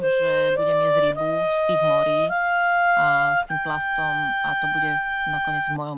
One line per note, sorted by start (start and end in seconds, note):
0.00 0.56 C5
0.56 1.14 D5
1.14 2.28 D#5
2.28 3.44 F5
3.48 5.76 G5